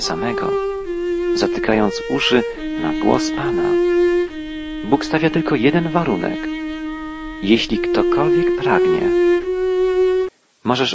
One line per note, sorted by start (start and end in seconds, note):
0.02 0.85 G4
0.85 1.71 F4
1.71 2.56 A#4
2.56 3.42 D#4
3.42 4.27 F4
4.29 7.72 D#4
7.73 8.58 F4
8.58 8.98 F#4
8.98 9.41 F4
9.42 10.27 F#4